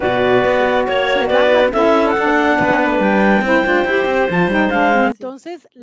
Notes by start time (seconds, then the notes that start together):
0.00 B2 F#4 B4 D5
0.44 B3
0.86 A#3 C#5
1.26 B3 B4 D5
1.72 C#4 E4 A4 E5
2.10 F#5
2.16 D4
2.57 B3 B4
2.99 G3 G5
3.41 C4 E4 C5
3.65 D4 F4
3.84 E4 G4
4.05 C4
4.29 F3 F4 A5
4.47 G3 D#4 G5
4.69 G#3 D4 F5
4.93 C4